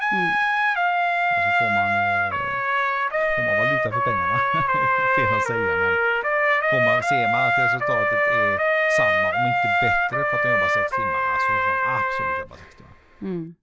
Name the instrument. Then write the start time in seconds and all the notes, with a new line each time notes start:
trumpet
0.00 G#5
0.75 F5
2.31 C#5
3.11 D#5
3.91 C#5
4.67 C5
5.45 A#4
6.23 D5
6.62 D#5
7.01 F5
7.80 D5
8.58 D#5
9.32 F5
10.12 D5
10.91 C5